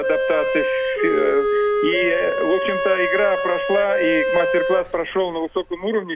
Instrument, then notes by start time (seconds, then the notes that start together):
clarinet
0.00 C5
0.96 G#4
1.93 C#5
3.88 C5